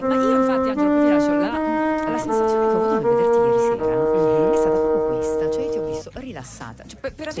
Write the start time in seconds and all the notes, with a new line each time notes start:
0.00 C4
0.75 D4
1.51 D#4
2.27 A3
3.02 A#3
3.77 D#3